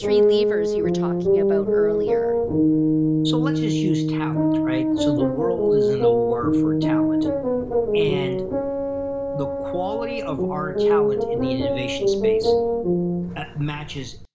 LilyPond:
\new Staff \with { instrumentName = "tuba" } { \time 4/4 \tempo 4 = 145 gis2 f4 g4 | gis4 ais4 dis2~ | dis2~ dis8 dis'4. | d'8 c'8 ais8 gis4 ais4 dis8~ |
dis8 dis'4 cis'8 b8 ais8 gis8 fis8~ | fis8 cis'2.~ cis'8~ | cis'4 fis4 gis4 ais8 c'8 | cis'4 g8 a8 ais4 f4 | }